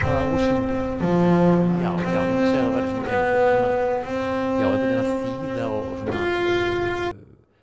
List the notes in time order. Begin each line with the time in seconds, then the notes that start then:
0.01 C4
1.00 F3
2.03 C4
3.06 B3
4.04 C4
6.12 F4